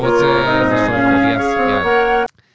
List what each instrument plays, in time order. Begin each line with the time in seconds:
0.00 bassoon A#3, clarinet F4, oboe A#4, flute C#5
0.44 bassoon C4, clarinet D#4, flute D#5
0.69 oboe G#4
0.91 bassoon C#4, clarinet C#4, flute F5
1.36 clarinet G#4, oboe C#5
1.56 bassoon C4
1.82 bassoon A#3, clarinet A#4, flute F#5